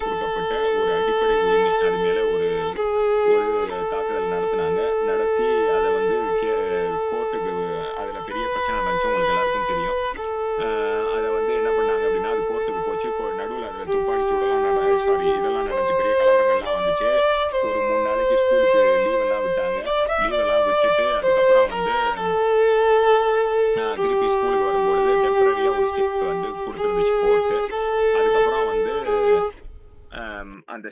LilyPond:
\new Staff \with { instrumentName = "violin" } { \time 4/4 \tempo 4 = 65 a'2. gis'4 | a'1~ | a'4 b'2 a'4~ | a'2. g'4~ |
g'4 c''4 d''4 c''4~ | c''4. d''16 e''16 d''4 c''8 ais'8 | a'2 g'2~ | g'4 gis'4 a'4. gis'8 | }